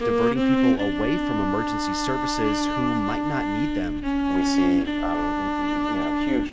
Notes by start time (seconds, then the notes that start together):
0.00 A#3
0.35 C4
0.78 D4
4.02 C#4
4.86 D4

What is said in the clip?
diverting people away from emergency services who might not need them. We see, um, you know, huge